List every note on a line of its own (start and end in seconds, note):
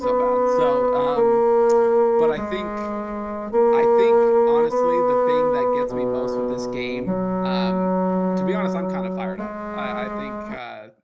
0.00 1.15 B3
1.15 2.33 A#3
2.36 3.51 G#3
3.51 4.69 A#3
4.69 5.87 B3
5.88 7.05 B2
7.05 9.37 F#3
9.37 10.55 G#3